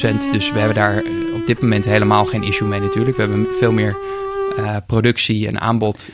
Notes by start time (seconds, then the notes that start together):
0.00 C#4
0.38 D4
0.76 E4
1.57 F#4
2.36 G4
3.12 F#4
3.90 G4